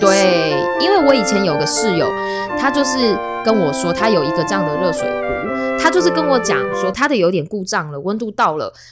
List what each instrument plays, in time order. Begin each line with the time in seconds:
0.00 tuba E4, trombone G4, horn C5, trumpet G5
0.49 tuba F4, trombone F4, trumpet A5
0.73 tuba E4, trombone G4
0.96 tuba D4, trombone A4, horn D5, trumpet F5
1.23 tuba C4
1.48 tuba A#3, trombone D4, trumpet G5
1.74 tuba A3, trumpet F5
1.96 tuba G3, trumpet A#5
2.02 trombone G4
2.48 tuba D4, trombone F4, trumpet A5
2.72 tuba C4
2.98 tuba A#3, trumpet G5
3.47 tuba C4, trombone E4, horn C5
3.96 trombone F4, tuba F4, trumpet A5
4.23 tuba E4
4.46 tuba D4, horn D5
4.74 tuba C4
4.97 tuba B3, trombone G4, trumpet G5
5.22 trumpet F5
5.45 tuba C4, horn C5, trumpet E5
5.95 tuba F3, trombone A4, trumpet D5
6.42 tuba G3, trombone G4, horn B4
6.71 trombone F4